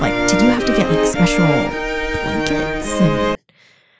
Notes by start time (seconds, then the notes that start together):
0.00 A#2 D4 A#4 F5
0.58 C4 D#4 G4 D#5
0.84 D#4 G#4
1.12 A#3 D4 A#4 F5
1.70 D#4 G5
2.24 D#3
2.83 G#3 C5 D#5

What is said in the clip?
Like, did you have to get like special blankets and